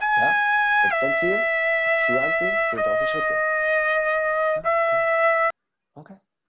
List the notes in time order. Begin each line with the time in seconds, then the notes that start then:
0.00 G#5
0.91 E5
2.76 D#5
4.64 E5